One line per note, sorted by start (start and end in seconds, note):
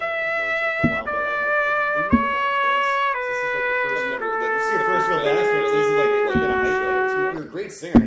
0.00 1.05 E5
1.05 2.10 D5
2.10 3.13 C#5
3.13 4.19 B4
4.20 5.25 A4
5.25 6.29 G#4
6.29 7.34 F#4